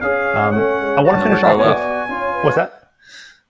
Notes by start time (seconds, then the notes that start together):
0.00 C#4 G#4 C#5 F5
0.51 A3 C#4 F#5
0.80 G#3
1.04 F#3 F#4 A5
1.55 B3 D5 G#5
2.08 C#4 F4 C#5
2.32 B4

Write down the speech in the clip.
Um, I want to finish off with what's that?